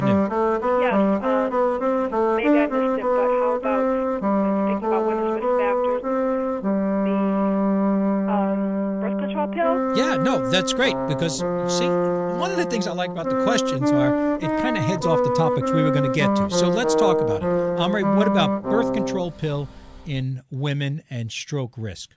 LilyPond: \new Staff \with { instrumentName = "bassoon" } { \time 4/4 \tempo 4 = 100 g8 a8 b8 g8 c'8 b8 c'8 a8 | d'8 c'8 b4 c'4 g4 | a4 b4 c'4 g4~ | g1 |
c'2 c4 f4~ | f2 c'4 d'4 | dis'4 b4 c'4 g8 f8 | dis4 f4 g4 c4 | }